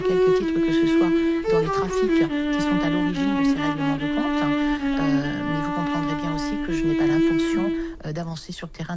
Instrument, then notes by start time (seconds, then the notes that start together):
viola
0.00 F#4
0.41 E4
1.44 A4
1.65 G4
1.89 F#4
2.08 E4
2.29 D4
3.14 C#4
3.56 D4
3.76 C#4
3.99 D4
4.79 C#4
5.23 D4
6.68 E4